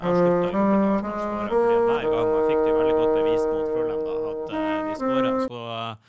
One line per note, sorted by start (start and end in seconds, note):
0.02 0.52 F3
0.52 1.02 G3
1.02 1.49 G#3
1.49 1.99 A#3
2.01 4.50 D#3
4.50 4.98 D#4
4.98 5.48 C4